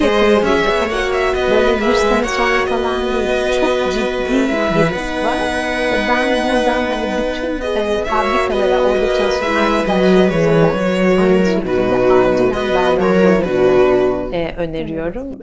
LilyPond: <<
  \new Staff \with { instrumentName = "violin" } { \time 4/4 \tempo 4 = 134 dis''4 e''4 fis''8 e''8 dis''4 | e''4 fis''4 dis''2~ | dis''2 e''4 fis''4~ | fis''1~ |
fis''4 dis''4 e''4 dis''4~ | dis''4 e''4 dis''4 cis''4~ | cis''2 b'2 | dis''4 cis''4 b'2 | }
  \new Staff \with { instrumentName = "viola" } { \time 4/4 c''4 cis''2 b'4~ | b'4 cis''4 b'2~ | b'1~ | b'1~ |
b'2 cis''4 b'4~ | b'1~ | b'4 ais'4 fis'2 | b'4 ais'4 fis'2 | }
  \new Staff \with { instrumentName = "horn" } { \time 4/4 gis'2 fis'2 | gis'4 fis'2.~ | fis'2 e'4 dis'4~ | dis'1~ |
dis'4 gis'4 fis'2~ | fis'4 e'4 fis'4 gis'4 | fis'4. e'8 dis'2 | fis'4. e'8 d'2 | }
  \new Staff \with { instrumentName = "cello" } { \time 4/4 gis4 cis'8 b8 ais4 b4 | ais8 gis8 ais4 b2~ | b4. a8 gis8 e8 b4~ | b1~ |
b2 ais4 b4 | ais4 gis4 fis4 e4 | fis2 b,2 | b4 fis4 b,2 | }
>>